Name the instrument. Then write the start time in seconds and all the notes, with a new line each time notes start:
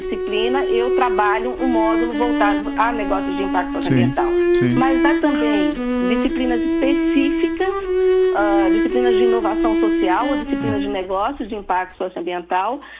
viola
0.00 F#4
1.58 E4
2.11 D4
2.63 C#4
4.16 F4
4.71 E4
5.22 D4
5.76 B3
6.28 E4
7.59 F#4
7.71 G4
7.83 F#4
8.37 E4
8.89 F#4
9.40 E4
10.19 D4
10.45 C#4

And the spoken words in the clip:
disciplina eu trabalho um módulo voltado a negócios de impacto socioambiental. Mas há também disciplinas específicas Uh, disciplinas de inovação social ou disciplinas de negócios de impacto socioambiental,